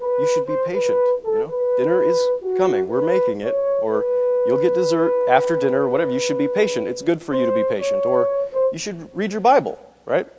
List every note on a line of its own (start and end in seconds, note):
0.00 0.46 B4
0.46 0.71 C5
0.73 1.22 B4
1.24 1.48 A4
1.49 2.41 B4
2.41 2.88 F#4
2.88 3.37 B4
3.41 3.90 C#5
3.90 7.30 B4
7.30 7.78 C5
7.78 8.51 C#5
8.52 8.76 C5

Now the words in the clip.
you should be patient, you know? Dinner is coming, we're making it, or you'll get dessert after dinner, whatever. You should be patient. It's good for you to be patient. Or you should read your Bible, right?